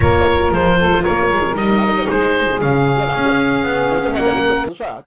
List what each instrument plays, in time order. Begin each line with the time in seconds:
0.00 double bass A#3, viola F4, saxophone A#4, oboe C#5
0.51 double bass F3, oboe C5
0.79 saxophone A4
1.02 double bass A#3, saxophone A#4, oboe C#5
1.30 double bass G#3
1.55 double bass G3, viola D#4, oboe D#5
2.09 double bass G#3, saxophone G#4, oboe C5
2.60 double bass C#3, viola C#4, oboe F5
3.13 double bass C#4
3.63 double bass B3
4.14 double bass A#3, saxophone A#4, oboe F#5